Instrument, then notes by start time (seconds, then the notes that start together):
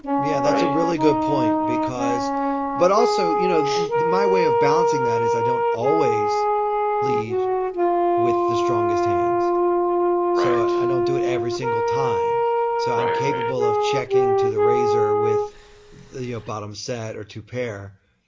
saxophone
0.00 C#4
0.94 D#4
1.93 C#4
2.93 G#4
3.88 A#4
5.78 G#4
7.25 F#4
7.71 F4
11.61 A#4
13.54 G#4
14.06 G4
14.53 G#4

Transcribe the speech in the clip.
Yeah, that's a really good point because, but also, you know, th- my way of balancing that is I don't always lead with the strongest hands. So Right. I, I don't do it every single time. So I'm Right, capable of checking to the raiser with the you know, bottom set or two pair,